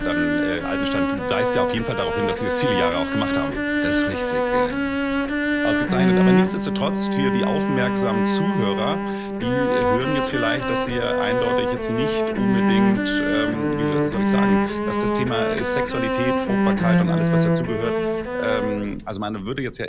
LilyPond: \new Staff \with { instrumentName = "cello" } { \time 4/4 \tempo 4 = 102 d'4 cis'4 b4 ais4 | b4 cis'4 d'4 b4 | cis'4 d'4 fis4 g4~ | g1 |
b4 c'8 d'8 c'8 b4. | a4 g4 d'4 d4 | g4 gis4 a8 b8 c'4 | g8 f8 e4 a4 b4 | }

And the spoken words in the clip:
dann, äh, Altenstand weist ja auf jeden Fall darauf hin, dass Sie das viele Jahre auch gemacht haben. Das ist richtig, ja. Ausgezeichnet. Aber nichtsdestotrotz für die aufmerksamen Zuhörer, die hören jetzt vielleicht, dass sie eindeutig jetzt nicht unbedingt, ähm, wie soll ich sagen, dass das Thema Sexualität, Fruchtbarkeit und alles, was dazugehört, ähm, also man würde jetzt ja